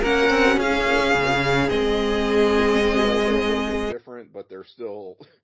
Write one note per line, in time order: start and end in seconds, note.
0.00 0.29 A#3
0.00 1.69 C#4
0.00 0.56 A#4
0.00 0.59 F#5
0.29 0.56 C4
0.56 1.12 C#4
0.56 3.92 G#4
0.56 1.69 F5
1.13 1.69 C#3
1.69 3.92 G#3
1.69 3.92 C4
1.69 3.92 D#5